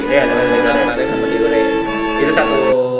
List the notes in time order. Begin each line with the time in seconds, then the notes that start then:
0.00 B3 D4 B4
0.06 G#5
0.94 C#4 E4 A4 A5
1.85 A3 C#5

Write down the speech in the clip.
Iya, Ternate Tidore. Ternate sama Tidore. Itu satu